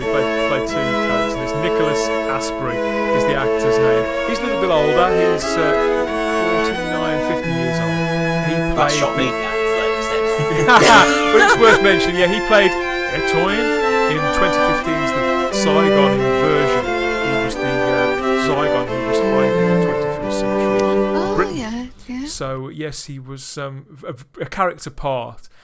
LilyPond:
<<
  \new Staff \with { instrumentName = "violin" } { \time 4/4 \tempo 4 = 89 cis''4 e''4 cis''2 | b'4 cis''2 dis''4 | e''8. fis''2~ fis''16 gis''4~ | gis''4 e''2. |
f''4 g''4 a''4 g''4 | a''4 g''4 e''4 d''4 | e''4 f''4 g''4 e''8 d''8 | c''2 b'2 | }
  \new Staff \with { instrumentName = "viola" } { \time 4/4 a'4 b'4 a'2 | b'4 a'4 cis''4 b'8 a'8 | gis'4 cis''4 b'2~ | b'4 cis''2. |
d''4 c''2. | f''8 e''8 d''4 c''4 b'4 | c''2 g'2 | a'2 g'2 | }
  \new Staff \with { instrumentName = "horn" } { \time 4/4 e'1~ | e'2~ e'8 cis'8 fis'4 | e'2 dis'4 e'4~ | e'2 a'2~ |
a'4 g'4 f'4. g'8 | a'4 d'4 e'8 f'8 g'4~ | g'4 f'8 e'8 d'4 c'8 d'8 | e'4 d'2. | }
  \new Staff \with { instrumentName = "cello" } { \time 4/4 a4 gis4 a2 | gis4 a4 ais4 b8 c'8 | cis'8 b8 a4 b4 e4~ | e4 a2. |
d'4 e'4 f'4. e'8 | d'8 c'8 b4 c'4 g4 | c'8 b8 a4 b4 c'8 b8 | a8 g8 f8 d8 g2 | }
>>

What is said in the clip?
He played played two characters in this. Nicholas Asprey is the actor's name. He's a little bit older. He's uh, 49, 50 years old. He That played. shot the- me down in flames then. well, it's worth mentioning. Yeah, he played Etoine in 2015's The Zygon Inversion. He was the uh, Zygon who was hiding in 21st century Oh Britain. yeah, yeah. So yes, he was um, a, a character part,